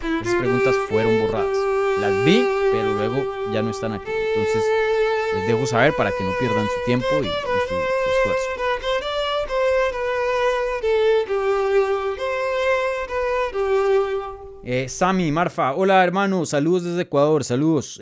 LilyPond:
\new Staff \with { instrumentName = "violin" } { \time 4/4 \tempo 4 = 133 e'8 f'8 g'4 a'4 g'4~ | g'1~ | g'4 a'2.~ | a'4 b'2~ b'8 c''8 |
d''8 b'8 c''2 b'8 c''8 | d''4 c''4 b'2 | a'4 g'2 c''4~ | c''4 b'4 g'2 | }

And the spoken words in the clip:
Esas preguntas fueron borradas. Las vi, pero luego ya no están aquí. Entonces, les dejo saber para que no pierdan su tiempo y, su, esfuerzo. Eh, Sami, Marfa, hola hermano, saludos desde Ecuador, saludos.